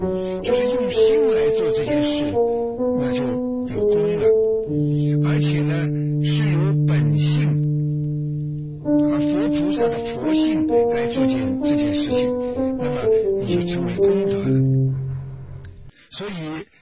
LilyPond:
\new Staff \with { instrumentName = "tuba" } { \time 4/4 \tempo 4 = 129 fis4 b4 a2 | d'4 ais4 b2 | gis4 a4 d2~ | d1~ |
d2. d'4~ | d'4 ais4 dis'4 ais4 | c'4 d'4 b4 c'8 b8 | a8 g8 f4 g4 c4 | }